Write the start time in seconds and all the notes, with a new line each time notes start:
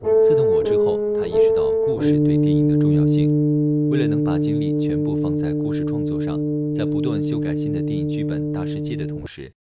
0.03 A3
0.63 G#3
1.30 A3
1.98 D3